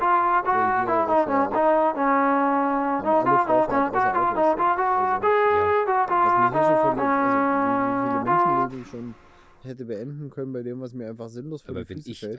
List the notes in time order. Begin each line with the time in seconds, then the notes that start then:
0.00 F4
0.45 F#4
0.87 E4
1.08 D#4
1.27 C#4
1.54 D#4
1.95 C#4
3.03 D#4
3.25 F4
3.46 D#4
3.70 C#4
3.94 F#4
4.14 F4
4.35 D#4
4.57 F4
4.77 F#4
5.22 G#4
5.86 F#4
6.08 F4
6.53 D#4
6.97 C#4
8.26 F4